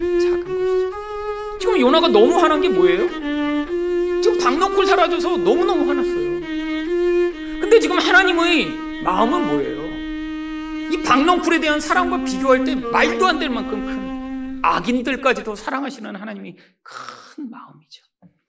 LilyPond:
\new Staff \with { instrumentName = "viola" } { \time 4/4 \tempo 4 = 131 f'4 fis'4 gis'4. fis'8 | f'4. fis'4 f'16 dis'16 d'4 | f'2 g'4 f'4~ | f'2 dis'4 f'4 |
dis'1 | d'4 dis'2.~ | dis'2 c'2 | ais4 c'2. | }